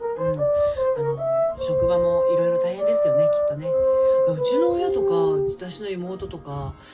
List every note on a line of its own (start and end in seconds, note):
0.00 0.17 A#4
0.17 0.37 C5
0.37 0.76 D5
0.76 0.96 C5
0.96 1.16 A#4
1.17 1.57 E5
1.57 2.77 C5
2.77 3.57 D5
3.62 4.37 C5
4.37 4.77 B4
4.78 5.58 G4